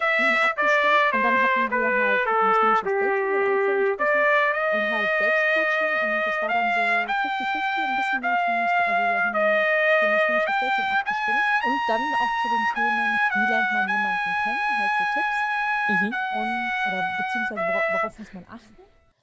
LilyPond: \new Staff \with { instrumentName = "trumpet" } { \time 4/4 \tempo 4 = 106 e''4 d''4 c''4 b'4 | a'4 g'2 d''4 | dis''2.~ dis''8 f''8~ | f''8 g''2 f''4.~ |
f''8 dis''2 g''4 gis''8~ | gis''8 ais''2 gis''4 fis''8~ | fis''8 gis''2.~ gis''8~ | gis''8 fis''2~ fis''8 e''4 | }